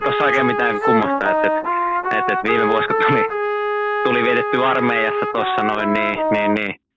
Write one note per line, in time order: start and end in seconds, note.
0.00 0.81 G#4
0.81 1.02 A4
1.02 1.22 C#4
1.23 1.64 D#4
1.64 2.04 F4
2.04 2.45 F#4
2.46 2.87 G#4
2.88 3.29 A4
3.29 5.35 G#4
5.35 5.76 F#4
5.77 6.16 E4
6.16 6.57 D#4